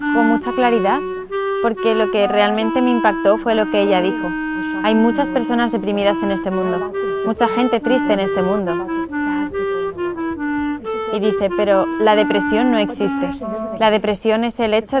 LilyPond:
\new Staff \with { instrumentName = "clarinet" } { \time 4/4 \tempo 4 = 139 d'4 fis'2 g'4 | fis'4 b4 e'2 | dis'1~ | dis'2 e'4 fis'4 |
g'4 a'4 d'4 g'4 | f'8 e'8 d'4 g'4 f'8 e'8 | d'4 a'4 g'8 f'8 e'4 | d'2 cis'4 a4 | }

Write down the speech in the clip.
con mucha claridad porque lo que realmente me impactó fue lo que ella dijo. Hay muchas personas deprimidas en este mundo, mucha gente triste en este mundo. Y dice, pero la depresión no existe. La depresión es el hecho